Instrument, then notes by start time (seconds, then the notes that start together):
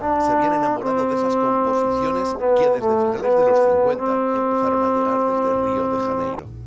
trombone
0.00 D4
0.80 C4
2.39 B3
2.79 A3
3.19 B3
3.97 C4